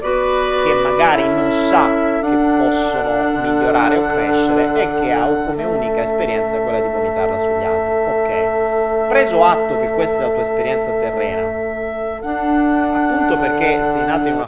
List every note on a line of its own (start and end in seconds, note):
0.00 1.12 B3
0.00 1.11 F#4
0.00 1.10 B4
0.00 1.11 D5
1.10 2.21 C#4
1.10 2.22 E4
1.10 14.43 A4
1.10 2.22 E5
2.21 3.32 D4
2.21 5.55 D4
2.21 5.56 F#5
3.33 5.55 D3
5.55 12.23 A3
5.55 12.22 C#4
5.55 12.21 E5
12.21 14.43 D4
12.21 13.33 D4
12.21 14.43 F#5
13.33 14.43 D3